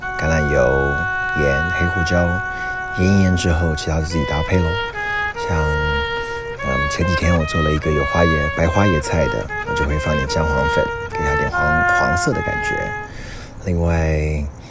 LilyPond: \new Staff \with { instrumentName = "oboe" } { \time 4/4 \tempo 4 = 146 fis'1~ | fis'1~ | fis'2 b'4 ais'4 | gis'4 ais'2. |
cis''4 c''8 cis''8 dis''4 cis''4~ | cis''4 c''4 ais'4 gis'8 ais'8 | c''4 ais'2 a'4 | f'2 gis'2 | }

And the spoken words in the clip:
橄榄油、盐、黑胡椒腌一腌之后，其他的自己搭配喽。像，嗯，前几天我做了一个有花椰、白花椰菜的，我就会放点姜黄粉，给它点黄黄色的感觉。另外，